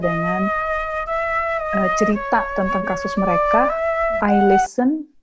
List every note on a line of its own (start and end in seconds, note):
0.01 1.06 D#5
1.06 1.59 E5
1.59 2.12 D#5
2.14 3.17 C#5
3.17 3.69 D5
3.69 4.22 E5
4.26 4.66 F#5